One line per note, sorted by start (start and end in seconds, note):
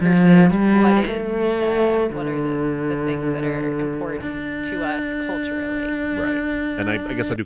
0.00 0.50 F3
0.50 1.02 G3
1.06 2.10 A3
2.10 4.20 D3
4.21 7.36 D4